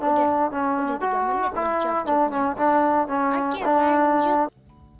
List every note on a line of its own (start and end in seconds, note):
0.00 0.51 D4
0.51 1.01 C#4
1.01 1.52 F#4
1.55 2.05 E4
2.05 2.30 D4
2.30 2.56 C#4
2.57 3.07 D4
3.07 3.59 C#4
3.64 4.49 D4